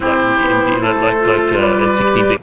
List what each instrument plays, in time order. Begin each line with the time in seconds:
0.00 bassoon C4, clarinet E4, oboe G4, flute C5
0.41 bassoon B3
0.81 bassoon A3, oboe A4
1.19 clarinet F4
1.55 bassoon G3, oboe B4, flute D5
1.99 clarinet G4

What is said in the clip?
like indie, indie, you know, like like uh, 16-bit